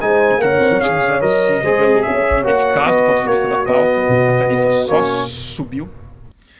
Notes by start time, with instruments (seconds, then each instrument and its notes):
0.00 tuba G#3, trombone D#4, horn C5, trumpet G#5
0.37 tuba A#3, trombone A#4, horn C#5, trumpet F#5
0.60 tuba C4
0.80 tuba C#4, trombone G#4, trumpet F5
1.20 tuba F#3, trombone A#4, trumpet D#5
1.61 tuba G#3, trombone G#4, horn C5
2.02 tuba C#4, horn C#5, trumpet E5
2.43 tuba A#3, trombone F#4, trumpet F#5
2.84 tuba B3, horn B4, trumpet D#5
3.25 tuba A#3, horn F#4, trumpet C#5
3.65 trombone B3, tuba B3, trumpet D#5
4.08 tuba B2
4.49 tuba B3
4.87 tuba A#3, trombone C#4, trumpet C#5